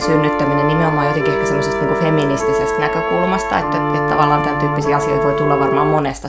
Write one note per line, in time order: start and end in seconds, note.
0.00 1.17 D4
0.00 1.19 F4
0.00 1.21 A4
0.00 2.39 D5
1.17 2.37 G3
1.17 3.58 E4
1.17 2.38 A#4
2.38 3.60 A3
2.38 5.38 A4
2.38 3.59 C#5
3.60 4.80 D3
3.60 4.79 F4
3.60 4.80 D5
4.80 5.99 A3
4.80 5.99 E4
4.80 5.99 C#5
5.40 5.99 G4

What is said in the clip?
synnyttäminen nimenomaan jotenkin ehkä semmoisesta niin kuin feministisestä näkökulmasta, että, että, että tavallaan tämän tyyppisiä asioita voi tulla varmaan monesta